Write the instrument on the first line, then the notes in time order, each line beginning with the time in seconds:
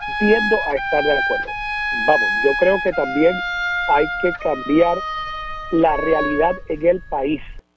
oboe
0.00 G#5
0.76 G5
1.47 G#5
2.92 F5
4.39 D#5
5.86 C#5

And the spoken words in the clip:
tiendo a estar de acuerdo. Vamos, yo creo que también hay que cambiar la realidad en el país,